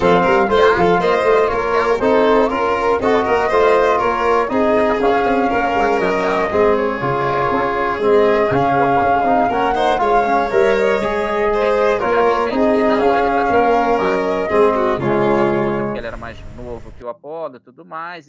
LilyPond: <<
  \new Staff \with { instrumentName = "flute" } { \time 4/4 \tempo 4 = 120 f''4 c''8 f''8 dis''4 cis''4 | c''4 ais'4 dis''2 | cis''4 dis''4 f''2 | dis''4. cis''2~ cis''8 |
dis''4 f''2 fis''4 | f''4 e''8 dis''2~ dis''8 | cis''4 dis''4 f''2 | dis''2 cis''2 | }
  \new Staff \with { instrumentName = "violin" } { \time 4/4 a'8 ais'8 c''8 a'8 c''4 ais'4 | a'4 ais'4 a'8 ais'8 c''4 | ais'4 gis'2 ais'4~ | ais'4 gis'2.~ |
gis'2. ais'8 c''8 | cis''2. c''4 | ais'4 gis'2 ais'4~ | ais'4 gis'8 fis'8 f'2 | }
  \new Staff \with { instrumentName = "trombone" } { \time 4/4 c'4 f'2. | dis'4 f'4 fis'4 f'4~ | f'4 dis'4 cis'2~ | cis'4 c'4 f'2 |
c'4 cis'4. dis'8 cis'8 dis'8 | f'8 cis'8 ais'4 gis'2 | f'4 dis'4 cis'2~ | cis'4 c'4 gis2 | }
  \new Staff \with { instrumentName = "tuba" } { \time 4/4 f8 g8 a8 f8 ais8 a8 ais4 | c'4 cis'4 c'8 ais8 a4 | ais4 c'4 cis'8 c'8 ais8 gis8 | fis4 gis4 cis4 cis'4 |
gis4 cis4 cis'8 c'8 ais4 | gis4 g4 gis2 | ais4 c'4 cis'4 ais4 | fis4 gis4 cis2 | }
>>